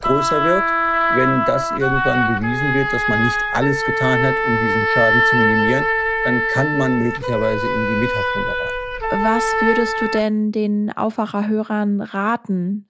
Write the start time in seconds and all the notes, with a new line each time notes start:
0.02 E4
1.79 F#4
2.42 G#4
3.59 A4
7.22 B4
9.00 A4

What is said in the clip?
größer wird. Wenn das irgendwann bewiesen wird, dass man nicht alles getan hat, um diesen Schaden zu minimieren, dann kann man möglicherweise in die Mithaftung geraten. Was würdest du denn den Aufwacherhörern raten?